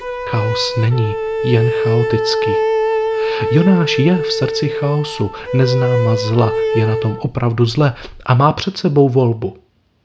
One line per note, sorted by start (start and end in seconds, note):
0.00 0.89 B4
0.89 5.44 A4
5.45 6.33 B4
6.33 7.24 A4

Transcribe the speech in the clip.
Chaos není jen chaotický. Jonáš je v srdci chaosu, neznáma zla, je na tom opravdu zle a má před sebou volbu.